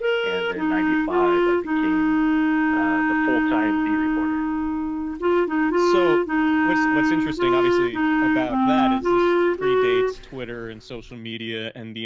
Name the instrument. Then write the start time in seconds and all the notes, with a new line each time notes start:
clarinet
0.00 A#4
0.55 D#4
1.08 F4
1.63 D#4
5.20 F4
5.47 D#4
5.70 F4
6.25 D#4
7.36 F4
7.91 D#4
8.47 C4
9.01 F4
9.58 F#4